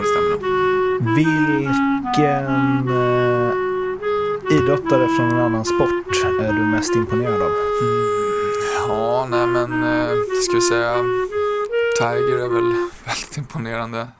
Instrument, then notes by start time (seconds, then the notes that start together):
clarinet
0.00 G#4
0.39 F#4
1.03 E4
1.21 D#4
1.61 C#4
2.01 B3
2.43 C#4
2.83 F#4
3.99 G#4
4.42 F#4
4.82 E4
5.62 F4
6.05 F#4
6.44 D#4
6.84 F4
7.06 F#4
7.23 G#4
9.28 F4
9.66 D#4
10.06 G#4
10.26 F#4
10.44 F4
10.89 F#4
11.28 G#4
11.69 A#4
12.09 G#4
12.42 F4 F#4